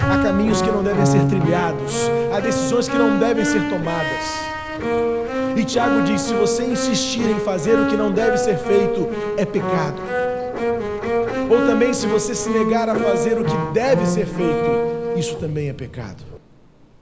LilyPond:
\new Staff \with { instrumentName = "double bass" } { \time 4/4 \tempo 4 = 125 cis'4 fis4 cis4 gis4 | ais4 c'4 cis'4 d'4 | dis'2 ais4 c'4 | cis'4 ais4 c'4 gis4 |
cis'4 b4 ais4 gis4 | fis4 b4 ais8 gis8 ais8 c'8 | cis'4 gis4 a4 ais4 | dis4 f4 ais2 | }